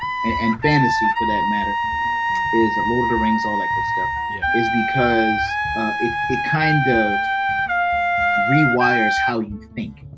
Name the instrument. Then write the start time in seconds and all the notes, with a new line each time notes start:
trumpet
0.00 B5
0.61 A5
1.15 A#5
4.41 G5
5.47 G#5
6.60 G5
7.68 F5
8.79 G5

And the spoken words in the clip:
and, and fantasy for that matter, is Lord of the Rings, all that good stuff Yeah, is because uh, it it kind of rewires how you think.